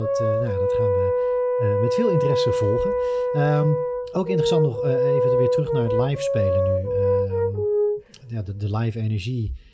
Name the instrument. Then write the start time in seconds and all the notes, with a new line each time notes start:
horn
0.00 C#5
0.46 B4
4.25 A#4
4.74 B4
5.65 A#4
5.85 B4
6.12 C#5
6.83 B4
7.29 A#4
7.54 G#4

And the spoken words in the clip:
Het, uh, nou ja, dat gaan we met veel interesse volgen. Um, ook interessant nog even weer terug naar het live spelen nu. Um, ja, de, de live energie